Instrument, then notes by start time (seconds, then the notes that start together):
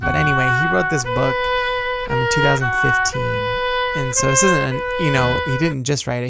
oboe
0.01 F#4
1.04 B4
2.08 A#4
2.59 F#4
3.12 B4
4.15 C5
4.70 B4